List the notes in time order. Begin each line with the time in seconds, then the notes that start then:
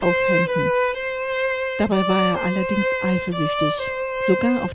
0.01 C5
0.46 B4
0.93 C5
1.91 D5
2.35 C5
3.32 D5
3.78 C5